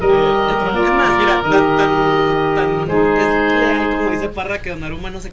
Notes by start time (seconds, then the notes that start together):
0.00 G3 G4 A#4 D#5
0.71 A#3 F4 D5
1.43 D#3 G4 D#5
2.86 G#3 D#4 G#4 C5